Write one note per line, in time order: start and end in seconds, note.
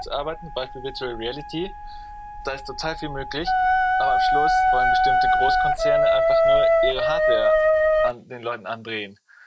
0.00 3.44 G#5
3.44 5.74 F#5
5.77 6.93 E5
6.95 8.10 D#5